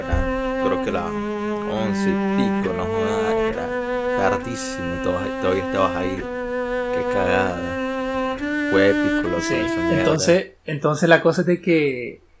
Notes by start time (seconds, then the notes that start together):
0.00 C4
0.88 G#3
1.75 G3
2.66 A3
3.53 B3
4.41 C4
6.20 B3
7.50 C4
8.39 D4
9.24 E4